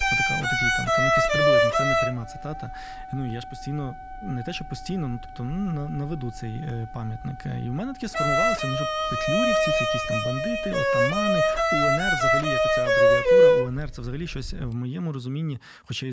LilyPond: \new Staff \with { instrumentName = "violin" } { \time 4/4 \tempo 4 = 140 g''4 fis''4 e''4 d''4 | e''4 fis''2.~ | fis''1~ | fis''1~ |
fis''2. e''4 | dis''1~ | dis''4 cis''4 dis''4 e''4 | fis''8 e''8 dis''4 cis''4 b'4 | }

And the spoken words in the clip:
Отака, отакий там, там якесь приблизно, це не пряма цитата. Ну, я ж постійно, не те, що постійно, ну тобто ну, на- наведу цей е, пам'ятник. Е, І в мене таке сформувалося, ну що петлюрівці це якісь там бандити, отамани, УНР, взагалі, як оця абревіатура, УНР це взагалі щось е, в моєму розумінні, хоча я і